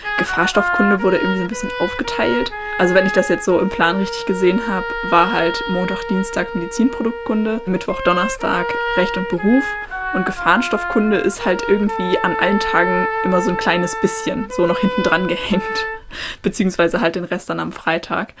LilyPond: \new Staff \with { instrumentName = "oboe" } { \time 4/4 \tempo 4 = 120 gis'8 fis'8 f'4 ais'4 b'4 | ais'4 gis'2 ais'4~ | ais'1~ | ais'2.~ ais'8. c''16~ |
c''8. ais'2 gis'4 fis'16~ | fis'8. f'2 ais'4 a'16~ | a'1~ | a'4 b'2 a'4 | }